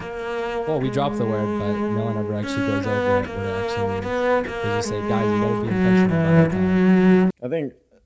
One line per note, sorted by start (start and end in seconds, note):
0.00 0.80 A#3
0.83 2.43 G#3
2.43 2.83 C#4
2.83 3.24 B3
3.25 4.02 A#3
4.02 4.43 B3
4.47 4.84 A#3
4.84 5.65 G#3
5.70 6.09 F#3
6.09 6.50 E3
6.51 7.30 F#3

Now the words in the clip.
Well, we drop the word, but no one ever actually goes over it. What it actually means. They just say, "Guys, we got to be intentional about our time." I think